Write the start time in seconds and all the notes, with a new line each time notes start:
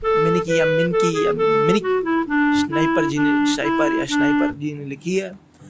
0.02 A4
0.47 B4
0.90 A4
1.12 G#4
1.35 A4
1.80 F#4
2.02 E4
2.26 D4
2.68 E4
3.13 D4
3.60 E4
4.08 D4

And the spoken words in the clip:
मिनी की या मिन की या मिनी स्नाइपर जी ने स्नाइपर या स्नाइपर जी ने लिखी है।